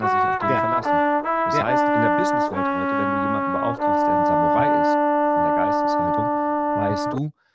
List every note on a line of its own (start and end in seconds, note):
0.01 0.40 F#4
0.40 0.83 E4
0.84 1.24 D4
1.24 1.66 E4
1.67 2.51 D4
2.54 3.78 C#4
3.78 7.16 D4